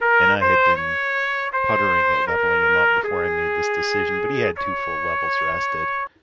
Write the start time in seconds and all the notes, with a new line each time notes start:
0.00 A#4
0.40 C5
0.75 C#5
1.52 C5
2.27 A#4
3.03 G#4
4.56 C#5